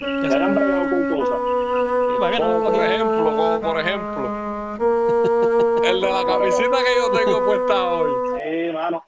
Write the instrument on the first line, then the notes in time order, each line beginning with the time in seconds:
bassoon
0.00 C#4
1.18 B3
2.39 A3
3.61 G#3
4.78 A#3
5.99 B3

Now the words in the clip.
Que se hayan bregado con cosas. sí, como por ejemplo, como por ejemplo, el de la camisita que yo tengo puesta hoy. Sí, mano.